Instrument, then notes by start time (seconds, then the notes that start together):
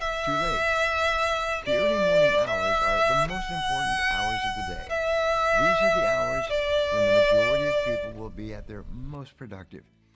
violin
0.00 E5
1.65 D5
2.47 E5
3.29 F#5
4.89 E5
6.49 D5